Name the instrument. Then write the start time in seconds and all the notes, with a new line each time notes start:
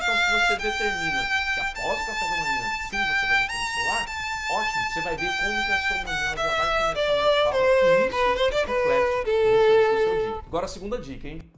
violin
0.00 F5
0.58 G5
1.75 A5
2.92 G5
3.48 A#5
4.06 A5
5.17 G5
6.06 F#5
6.36 E5
6.94 D5
7.52 C5
8.12 B4
8.36 C5
8.51 D5
8.67 B4
9.25 A4